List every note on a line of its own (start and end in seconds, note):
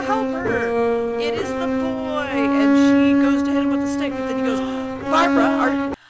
0.00 0.45 C4
0.48 1.38 A#3
1.40 2.28 C4
2.28 4.10 C#4
4.10 5.00 C4
5.01 5.92 C#4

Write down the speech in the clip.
help her. It is the boy, and she goes to hit him with a stick, but then he goes, Barbara, are,